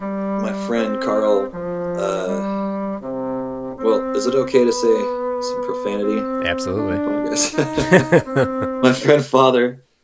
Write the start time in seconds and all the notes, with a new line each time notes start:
0.00 G3
0.74 C4
1.52 F3
2.26 G3
3.00 C3
3.77 C4
4.51 B3
6.00 C4
6.75 D4
7.51 D#4
8.24 C4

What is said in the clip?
my friend Carl. Uh, well, is it okay to say some profanity? Absolutely. Podcast. my friend Father,